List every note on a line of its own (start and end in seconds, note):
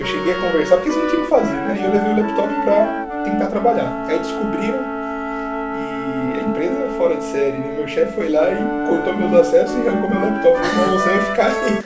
0.00 0.87 F#3
0.00 1.33 F#4
0.00 0.88 A#4
0.00 0.85 C#5
0.85 1.31 B3
0.85 1.32 B4
0.85 1.28 D5
1.31 1.74 C#4
1.31 1.77 E4
1.31 10.51 A4
1.31 1.53 E5
1.53 1.63 F#5
1.63 1.74 G5
1.74 2.18 D4
1.74 2.20 D4
1.74 2.19 F#5
2.18 3.06 C#4
2.18 2.42 E4
2.18 2.84 A5
2.42 2.64 D4
2.65 3.06 E4
2.84 3.05 G5
3.05 3.49 D4
3.05 3.50 D4
3.05 3.49 F#5
3.49 8.32 A3
3.49 8.31 C#4
3.49 8.30 E5
8.30 9.63 D3
8.30 9.63 D4
8.30 9.84 F#5
9.63 10.04 D4
9.63 10.07 F#4
9.87 10.71 G5
10.04 10.48 C#4
10.04 10.52 E4
10.51 10.72 B3
10.51 10.95 D4
10.51 11.37 D5
10.71 10.93 A3
10.71 10.93 F#5
10.93 11.37 G3
10.93 11.39 B4
10.93 11.81 E5
11.37 11.81 A3
11.37 11.60 A4
11.37 11.81 C#5
11.60 11.81 G4